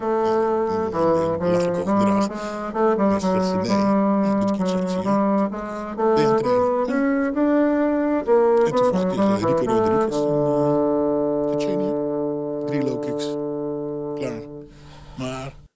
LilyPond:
\new Staff \with { instrumentName = "bassoon" } { \time 4/4 \tempo 4 = 131 a2 e4 f4 | g4 gis4 a8 g8 fis4 | g2 fis4 g4 | gis4 a4 b4 cis'4 |
d'2 ais4 b8 fis8 | g8 e8 a4 d2~ | d1~ | d1 | }